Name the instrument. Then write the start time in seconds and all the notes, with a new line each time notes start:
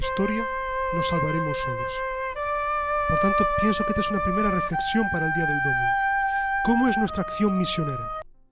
flute
0.01 C5
2.35 D5
4.71 G5
7.06 D#5